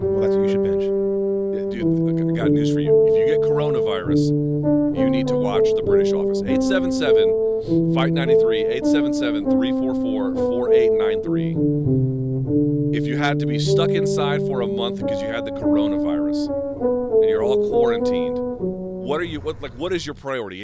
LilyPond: \new Staff \with { instrumentName = "tuba" } { \time 4/4 \tempo 4 = 100 g2. e4 | d8. a2 d4 d'16~ | d'16 c'8 b8 a8 g4 c'4 a16~ | a8. e4 a4 d'4 c'16~ |
c'4~ c'16 b8 a4 e8 d8 c16~ | c8. d2 g4~ g16~ | g4 cis'4 d'4. cis'8 | b8 a8 gis8 ais8 b4 fis4 | }